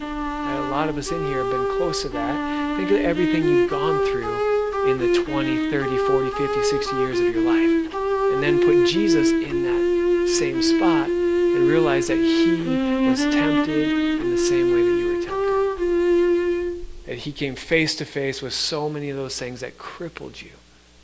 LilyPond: \new Staff \with { instrumentName = "viola" } { \time 4/4 \tempo 4 = 114 d'2 g'2 | d'2 dis'8 f'8 g'4 | gis'4 g'8 f'8 dis'4 g'4 | gis'4 g'8 f'8 e'4 g'4 |
f'4 e'4 f'2 | e'4 f'2 e'4 | c'4 d'4 dis'4 f'4~ | f'4 g'4 f'2 | }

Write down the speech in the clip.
Right? A lot of us in here have been close to that. Think of everything you've gone through in the 20, 30, 40, 50, 60 years of your life. And then put Jesus in that same spot and realize that he was tempted in the same way that you were tempted. That he came face to face with so many of those things that crippled you,